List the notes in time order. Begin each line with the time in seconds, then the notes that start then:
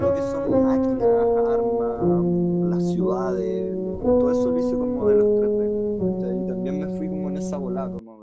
0.00 C#4
0.50 C4
1.00 A#3
2.00 F3
2.99 F#3
4.04 B3
4.99 G#3
5.99 F#3